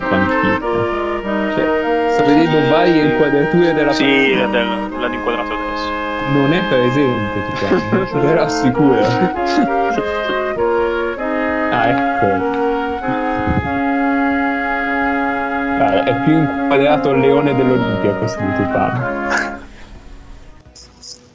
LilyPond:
<<
  \new Staff \with { instrumentName = "flute" } { \time 4/4 \tempo 4 = 98 c''4 d''4 dis''4 f''4 | g''2. ais''4 | gis''1~ | gis''4~ gis''16 f''4 fis''4 f''8.~ |
f''16 dis''4 cis''4 dis''4 f''8.~ | f''16 fis''2 f''4.~ f''16~ | f''1~ | f''4 dis''2 cis''4 | }
  \new Staff \with { instrumentName = "oboe" } { \time 4/4 g'8 a'8 ais'2.~ | ais'1 | c''1~ | c''2~ c''16 ais'4 gis'8 ais'16~ |
ais'16 c''4 ais'4 gis'4.~ gis'16~ | gis'16 ais'4 gis'2~ gis'8.~ | gis'1 | ais'2 gis'8 fis'8 f'4 | }
  \new Staff \with { instrumentName = "clarinet" } { \time 4/4 dis'4 f'4 dis'4. d'8 | dis'1~ | dis'1~ | dis'4~ dis'16 f'8 dis'8 cis'8 dis'8 f'8 g'16~ |
g'16 gis'8 fis'8 f'4 dis'4 cis'8.~ | cis'4~ cis'16 dis'4 cis'4.~ cis'16~ | cis'1~ | cis'2 c'4 gis4 | }
  \new Staff \with { instrumentName = "bassoon" } { \time 4/4 c'4 ais8 gis8 g8 dis8 ais4 | dis2 dis'4 g4 | gis1~ | gis4~ gis16 a4 ais8 c'8 cis'8.~ |
cis'16 gis4 ais4 c'4 cis'8.~ | cis'16 ais4 c'4 cis'4.~ cis'16~ | cis'16 cis2~ cis8. cis'8 c'8 | ais8 gis8 fis4 gis4 cis4 | }
>>